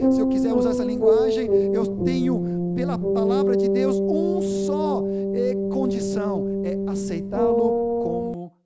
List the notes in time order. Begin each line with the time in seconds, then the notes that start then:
0.00 C4
0.49 B3
0.99 A3
1.47 G3
2.00 F3
3.01 G3
7.34 A#3